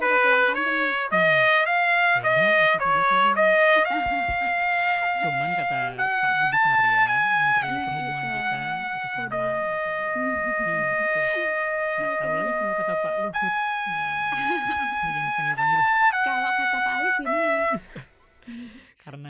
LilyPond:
\new Staff \with { instrumentName = "trumpet" } { \time 4/4 \tempo 4 = 108 b'4 cis''4 dis''4 f''4 | dis''4 cis''4 dis''4 f''4~ | f''2~ f''8. fis''4 a''16~ | a''8. gis''4 fis''2~ fis''16~ |
fis''8. dis''2.~ dis''16~ | dis''1 | gis''1 | a''4 fis''2 e''4 | }